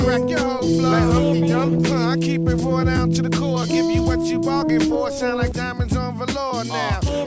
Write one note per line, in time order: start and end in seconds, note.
0.00 0.61 B3
0.62 3.68 E3
3.68 4.58 E4
4.58 4.89 D#4
4.90 5.20 C#4
5.20 5.50 B3